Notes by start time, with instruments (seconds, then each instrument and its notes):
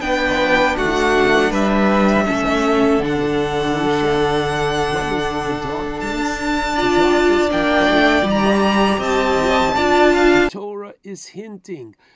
0.00 cello B3, viola D4, violin B4 G5
0.77 cello A3, violin F#4 F#5
1.50 cello G3, violin B4 E5
2.25 cello A3, viola C#4, violin A4
3.02 cello D3, viola D4, violin F#5
6.00 cello D4, violin A5
6.75 viola F4, violin D5
7.48 cello A#3, viola D4, violin G5
7.89 cello A3
8.22 cello G3, viola G4
8.30 violin A#5
8.97 cello C4, violin D#5 A5
9.75 cello D4, viola F4, violin D5
10.13 violin F5